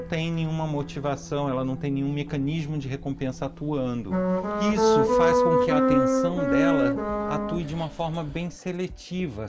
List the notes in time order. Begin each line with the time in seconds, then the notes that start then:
0.00 E3
4.10 F#3
4.42 G#3
4.75 A3
5.06 B3
5.67 C4
6.35 C#4
6.94 G#3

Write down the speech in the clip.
tem nenhuma motivação, ela não tem nenhum mecanismo de recompensa atuando. Isso faz com que a atenção dela atue de uma forma bem seletiva,